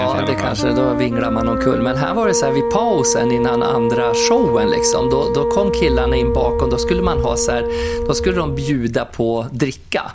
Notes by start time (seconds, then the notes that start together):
0.00 D#4
0.57 D4
1.10 C4
2.20 A#3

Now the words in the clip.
Ja, kanske, det kanske, då vinglar man omkull. Men här var det så här vid pausen innan andra showen liksom. Då, då kom killarna in bakom, då skulle man ha så här, då skulle de bjuda på dricka.